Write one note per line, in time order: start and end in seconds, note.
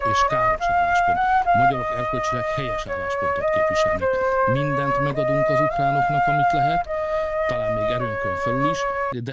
0.00 0.28 C#5
0.28 0.57 D#5
0.59 1.15 F5
1.15 1.43 F#5
1.45 1.71 F5
1.71 2.85 D#5
2.87 3.40 C#5
3.40 3.97 D#5
4.00 4.54 C5
4.54 5.11 C#5
5.14 5.70 D#5
5.70 6.84 F5
6.85 7.99 D#5
7.99 9.12 C#5